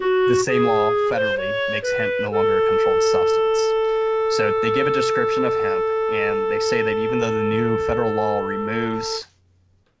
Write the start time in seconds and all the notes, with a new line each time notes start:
0.00 F#4
0.46 G#4
1.14 C5
1.37 C#5
1.83 B4
2.30 A4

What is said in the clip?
the same law federally makes hemp no longer a controlled substance. So they give a description of hemp, and they say that even though the new federal law removes,